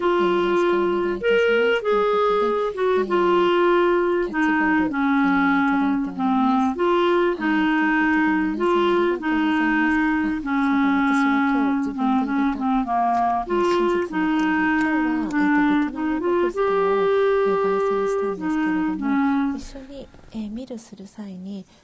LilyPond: \new Staff \with { instrumentName = "clarinet" } { \time 4/4 \tempo 4 = 98 f'2 ais'4 gis'4~ | gis'8 fis'8 f'2 dis'4 | cis'2 c'4 f'4 | dis'2 f'4 dis'4~ |
dis'4 cis'2~ cis'8 c'8 | cis'8 c'8 ais4 f'4 dis'4~ | dis'4 d'4 dis'8 f'8 g'4~ | g'2 dis'4 cis'4 | }